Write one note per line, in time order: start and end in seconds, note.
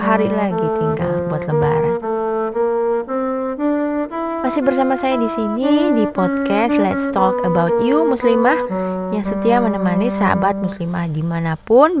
0.00 0.49 G3
0.49 0.97 A3
0.97 1.49 F3
1.49 2.00 A#3
2.01 2.52 A3
2.53 3.04 A#3
3.07 3.57 C4
3.57 4.08 D4
4.10 4.60 E4
4.60 5.08 F4
5.08 5.59 E4
5.61 6.13 D4
6.15 6.66 C#4
6.66 6.88 D4
6.88 7.13 C#4
7.14 7.65 B3
7.65 8.17 A#3
8.19 8.68 B3
8.68 9.20 F#3
9.24 10.78 G3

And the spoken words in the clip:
hari lagi tinggal buat lebaran. Masih bersama saya di sini di podcast Let's Talk About You Muslimah yang setia menemani sahabat muslimah di mana pun